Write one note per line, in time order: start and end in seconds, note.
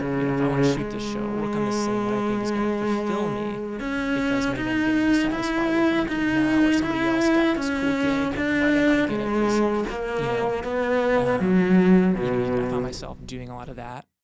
0.00 0.76 C#3
0.77 3.79 G#3
3.79 4.55 C#4
4.56 5.31 D#4
5.31 6.07 E4
6.08 6.82 D#4
6.82 7.56 E4
7.56 8.32 C#4
8.36 9.08 D4
9.08 9.84 G#3
9.89 10.63 A#3
10.63 11.39 B3
11.39 12.14 F#3
12.14 12.90 B2